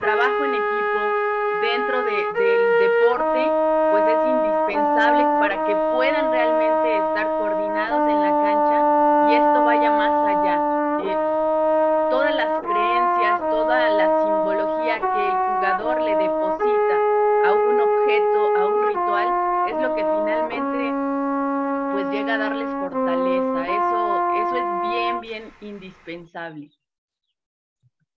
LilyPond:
\new Staff \with { instrumentName = "trombone" } { \time 4/4 \tempo 4 = 76 gis'2. ais'4 | dis'2 d'4 dis'4~ | dis'2 d'2~ | d'2 dis'2 |
f'4 dis'2 fis'4 | dis'4 gis'2. | f'4 dis'4 cis'2~ | cis'4 c'4 f'2 | }